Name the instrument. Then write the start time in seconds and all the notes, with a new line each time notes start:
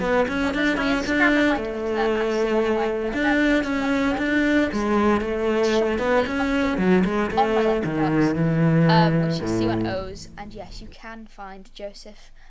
cello
0.00 B3
0.28 C#4
0.54 D4
0.77 C#4
1.06 D4
1.56 A3
3.13 D4
3.63 C#4
4.17 D4
4.72 G#3
5.20 A3
5.98 B3
6.26 C#4
6.77 F#3
7.04 G#3
7.30 A3
7.84 D#3
8.35 E3
9.41 A2